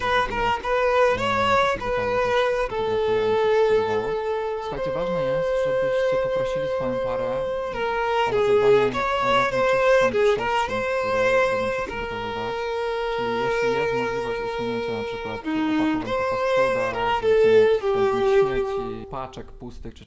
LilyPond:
\new Staff \with { instrumentName = "violin" } { \time 4/4 \tempo 4 = 101 b'8 ais'8 b'4 cis''4 b'4~ | b'8 a'2.~ a'8 | c''1~ | c''4 ais'4 gis'4 cis''4 |
c''4 gis'8 ais'8 c''2 | ais'1~ | ais'2 dis'4 c''4~ | c''8 ais'8 a'4 g'2 | }